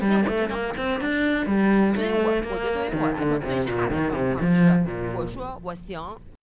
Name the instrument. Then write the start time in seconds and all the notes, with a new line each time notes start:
cello
0.00 G3
0.28 A3
0.49 A#3
0.77 C4
1.00 D4
1.46 G3
1.95 A3
2.43 A#3
2.93 D#3
3.18 D3
3.43 C3
3.66 A#2
3.90 D#3
4.12 C3
4.40 F3
4.85 A#2